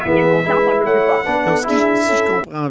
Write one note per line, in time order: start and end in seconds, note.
0.00 0.45 E3
0.00 0.43 B3
0.00 0.81 E5
0.06 0.44 G#4
0.43 0.84 G#3
0.43 1.24 E4
0.43 0.84 B4
0.84 1.24 A3
0.84 1.23 C#5
0.84 1.66 F#5
1.23 1.67 B3
1.23 1.62 D4
1.23 1.43 B4
1.46 1.64 A4
1.62 2.06 D4
1.62 2.43 E4
1.62 2.05 G#4
1.69 2.44 E5
2.05 2.44 C#4
2.05 2.44 A4